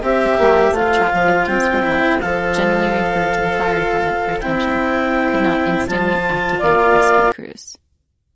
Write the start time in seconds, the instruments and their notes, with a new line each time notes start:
0.00 bassoon C4, cello G4, flute C5, clarinet E5
0.37 bassoon A#3
0.70 bassoon A3, cello F4, clarinet F5
1.13 bassoon F3
1.46 bassoon C4, clarinet G5
1.82 cello E4
2.20 bassoon F3, cello A4, clarinet F5
3.67 bassoon F4
4.40 bassoon C4, cello E4, clarinet G5
5.87 bassoon F3, cello F4, clarinet A5
6.58 bassoon A#3, flute D5, clarinet F5